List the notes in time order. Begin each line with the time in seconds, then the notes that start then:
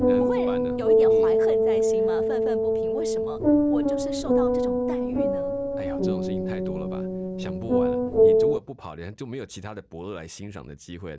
0.00 B3
0.83 A3
3.43 D4
3.82 C#4
4.27 B3
5.15 C#4
5.98 F#3
7.69 B3
8.15 A3